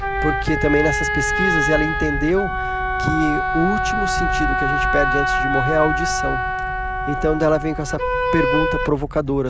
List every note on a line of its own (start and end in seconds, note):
0.00 0.44 G4
0.44 2.32 G#4
2.35 7.98 F#4
7.98 8.88 B4